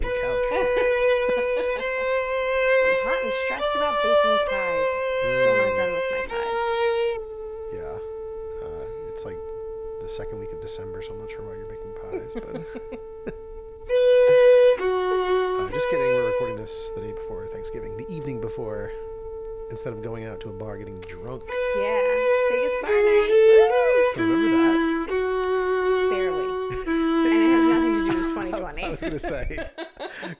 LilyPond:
\new Staff \with { instrumentName = "violin" } { \time 4/4 \tempo 4 = 67 b'2 c''2 | d''4 c''2 ais'4 | a'1~ | a'2.~ a'8 b'8~ |
b'8 fis'4 b'4 a'4.~ | a'1 | b'4. gis'8 a'8 b'8 e'4 | fis'2 e'2 | }